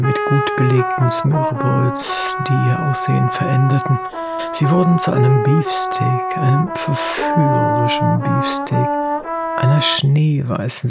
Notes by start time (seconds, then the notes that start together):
0.03 G#4
0.77 F#4
1.00 E4
1.33 D#4
1.54 C#4
2.07 F#4
4.13 E4
4.62 F#4
5.13 G#4
5.64 F#4
6.66 E4
7.19 D4
8.19 C#4
8.71 D4
9.23 E4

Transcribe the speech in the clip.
mit gut belegten Smörrebröts, die ihr Aussehen veränderten. Sie wurden zu einem Beefsteak, einem verführerischen Beefsteak, einer schneeweißen